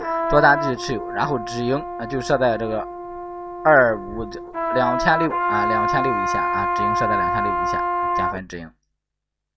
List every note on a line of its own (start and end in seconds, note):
0.00 0.74 E4
0.74 4.53 F4
4.53 5.29 E4
5.31 8.34 F4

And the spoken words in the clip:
多单继续持有，然后止盈啊就设在这个二五两千六啊，两千六一线啊，止盈设在两千六一线，淀粉止盈。